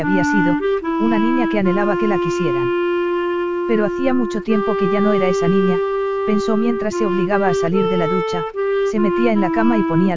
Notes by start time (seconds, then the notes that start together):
0.00 D4
0.60 G4
0.81 E4
1.61 F4
4.46 G4
6.89 F4
7.29 G4
7.71 A4
8.54 G4
8.94 F4
9.32 E4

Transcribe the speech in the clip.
había sido, una niña que anhelaba que la quisieran. Pero hacía mucho tiempo que ya no era esa niña, pensó mientras se obligaba a salir de la ducha, se metía en la cama y ponía